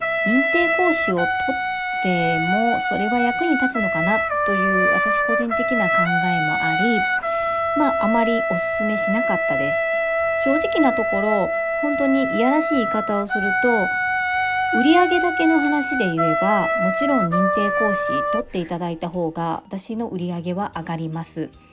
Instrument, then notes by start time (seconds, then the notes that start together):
trumpet
0.00 E5
1.16 F#5
3.74 E5
4.29 D5
5.50 E5
6.05 F#5
7.21 E5
13.28 F#5
16.16 E5
17.30 D5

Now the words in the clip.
認定講師を取ってもそれは役に立つのかなという私個人的な考えもありまああまりおすすめしなかったです。正直なところ本当にいやらしい言い方をすると売上だけの話で言えばもちろん認定講師取っていただいた方が私の売り上げは上がります。